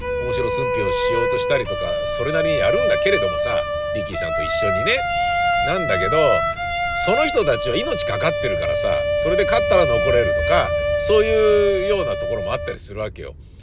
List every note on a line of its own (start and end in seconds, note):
0.00 1.64 B4
1.65 4.12 D5
4.13 4.95 E5
4.95 5.75 F5
5.75 6.55 E5
6.55 7.37 F5
7.41 12.74 D5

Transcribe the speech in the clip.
面白寸評しようとしたりとか、それなりにやるんだけれどもさ、リッキーさんと一緒にね。なんだけど、その人たちは命かかってるからさ、それで勝ったら残れるとか、そういうようなところもあったりするわけよ。